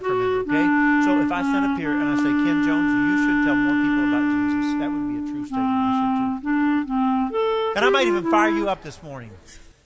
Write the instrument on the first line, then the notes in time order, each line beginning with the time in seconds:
clarinet
0.00 F#4
0.45 D4
1.34 C#4
1.81 D4
5.48 C4
6.41 D4
6.85 C4
7.30 A4
7.79 G4
7.98 F4
8.20 E4